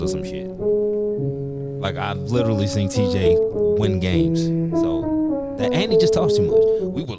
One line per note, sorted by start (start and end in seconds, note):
0.00 0.59 F#3
0.59 1.17 G#3
1.17 2.35 C#3
2.35 2.94 C#4
2.94 3.21 B3
3.21 3.50 A3
3.53 3.81 G#3
3.81 4.10 F#3
4.11 4.70 E3
4.72 5.01 E4
5.02 5.29 D#4
5.29 5.58 C#4
5.58 5.88 B3
5.88 6.18 A3
6.18 6.48 G#3
6.50 6.79 A3
6.79 7.05 F#3